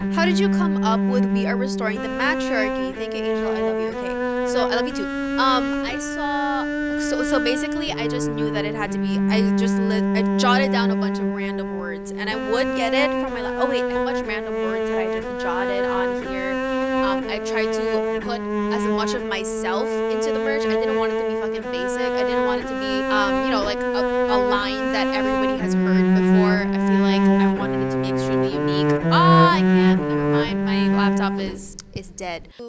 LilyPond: \new Staff \with { instrumentName = "cello" } { \time 4/4 \tempo 4 = 61 g2 c'4 a4 | b4 cis'4 d'2 | d4 g2.~ | g8 c'4 b4 a4 b8~ |
b8 c'4 a4 gis4 a8~ | a2 b4 c'4 | b4 c'4 fis4 g4 | c4 d8 e8 fis8 d8 g4 | }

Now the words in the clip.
How did you come up with we are restoring the matriarchy? Thank you, Angel. I love you. Okay. So I love you too. Um, I saw so so basically I just knew that it had to be I just lit I jotted down a bunch of random words and I would get it from my la- oh wait, so much random words that I just jotted on here. Um, I tried to put as much of myself into the merch. I didn't want it to be fucking basic. I didn't want it to be um, you know, like a, a line that everybody has heard before. I feel like I wanted it to be extremely unique. Ah, I can't. Never mind. My laptop is is dead.